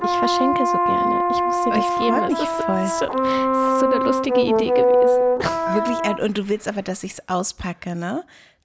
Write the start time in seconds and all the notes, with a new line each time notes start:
0.00 F4
2.30 E4
3.11 C4
4.27 B3
4.45 A3
4.63 B3
5.43 E4